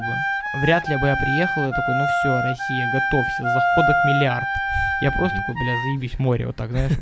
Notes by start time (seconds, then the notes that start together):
0.00 G5
0.41 G#5
0.84 G5
1.70 F5
2.57 G5
3.42 F5
4.26 G5
5.54 A#5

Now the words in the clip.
бы. Вряд ли бы я приехал и такой, ну все, Россия, готовься, заходов миллиард. Я просто Мгм. такой, бля, заебись, море, вот так, знаешь,